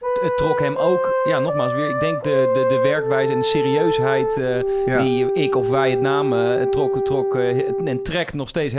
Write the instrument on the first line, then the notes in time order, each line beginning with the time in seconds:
horn
0.01 B4
0.75 C5
1.47 D5
2.23 C5
2.95 A4
4.43 G4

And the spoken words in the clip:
het trok hem ook, ja, nogmaals weer, ik denk de, de, de werkwijze en de serieusheid eh, Ja. die ik of wij het namen, eh, trok, trok eh, en trekt nog steeds een